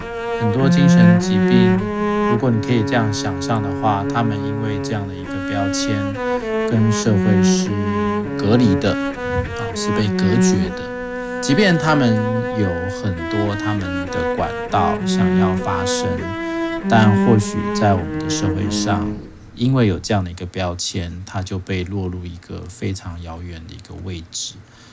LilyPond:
\new Staff \with { instrumentName = "cello" } { \time 4/4 \tempo 4 = 100 ais4 f4 fis4 gis4 | cis1~ | cis8. cis'4. b8 a8 gis8 fis16~ | fis8. gis4 cis4 cis'8 b8 ais16~ |
ais16 gis8 fis4 b2~ b16~ | b2 e'8 dis'8 cis'8 b8 | ais8 gis8 fis4 b4 e'4 | g4 gis4 dis4 gis,4 | }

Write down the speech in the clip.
很多精神疾病，如果你可以这样想象的话，他们因为这样的一个标签，跟社会是隔离的，啊，是被隔绝的。即便他们有很多他们的管道想要发声，但或许在我们的社会上，因为有这样的一个标签，它就被落入一个非常遥远的一个位置。